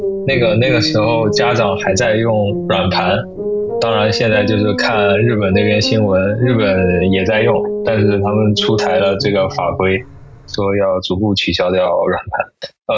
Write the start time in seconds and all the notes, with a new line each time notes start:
0.00 G3
0.32 F3
0.63 D#3
1.22 G#3
1.86 F#3
2.48 F3
3.04 F#3
3.37 G#3
3.68 A#3
4.30 B3
4.90 G#3
5.51 A#3
5.82 C4
6.09 C#4
6.41 C4
6.73 A#3
7.34 G#3
7.95 G3
8.55 G#3
9.19 C#3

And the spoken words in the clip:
那个那个时候家长还在用软盘，当然现在就是看日本那边新闻，日本也在用，但是他们出台了这个法规，说要逐步取消掉软盘。